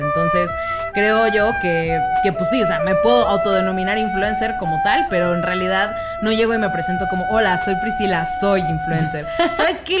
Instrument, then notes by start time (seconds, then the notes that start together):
flute
0.00 D5
0.45 E5
0.92 G5
1.86 F#5
2.33 E5
2.78 D5
3.23 E5
3.70 F#5
4.62 G5
5.08 E5
6.46 F#5
9.22 E5